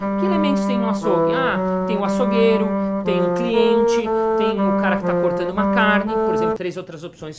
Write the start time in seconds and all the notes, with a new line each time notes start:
0.00 G3
1.00 E3
1.52 F#3
2.03 G3
3.03 F3
3.52 A#3
4.04 A3
4.55 G3
5.01 F3
5.55 G3
6.05 A3